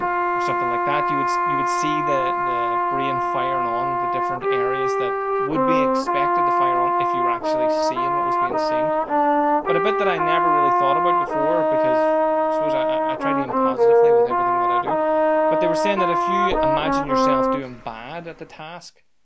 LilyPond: \new Staff \with { instrumentName = "trombone" } { \time 4/4 \tempo 4 = 109 f'1~ | f'1 | g'2 c'4 f'4~ | f'4. dis'4 f'4 dis'8~ |
dis'8 d'4 g'4 f'4.~ | f'8 dis'2.~ dis'8 | cis'8 c'8 ais4 f'4 dis'4~ | dis'4 f'4 dis'8 cis'8 c'4 | }